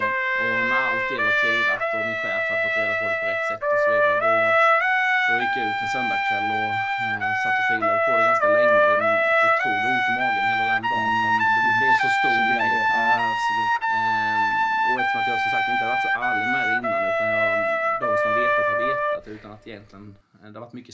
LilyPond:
\new Staff \with { instrumentName = "trumpet" } { \time 4/4 \tempo 4 = 100 c''2 d''4 e''4~ | e''2 d''4 e''4 | fis''4 g''2. | fis''4 e''4 d''4 e''4 |
fis''4 g''4 ais''4 a''4 | g''4 a''4 ais''4 a''4~ | a''4 g''2 fis''4 | e''2 d''2 | }